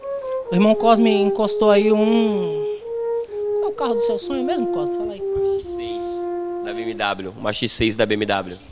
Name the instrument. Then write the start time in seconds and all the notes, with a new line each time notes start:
horn
0.00 C#5
0.21 C5
0.46 A#4
0.69 G#4
0.92 G4
1.39 G#4
2.81 A#4
3.28 G#4
3.76 A#4
4.21 F4
5.17 G4
5.63 F4